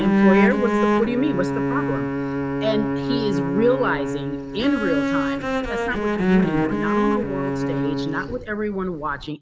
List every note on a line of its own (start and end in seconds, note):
0.00 0.51 G3
0.51 1.03 G#3
1.04 4.60 C#3
4.61 5.40 C#4
5.41 5.64 C4
5.64 5.90 A#3
5.94 6.19 G#3
6.19 6.43 F#3
6.43 6.69 D#3
6.69 7.22 G#3
7.22 8.28 C#3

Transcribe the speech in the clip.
employer. What's the what do you mean? What's the problem? And he is realizing in real time that's not what you do anymore, not on a world stage, not with everyone watching,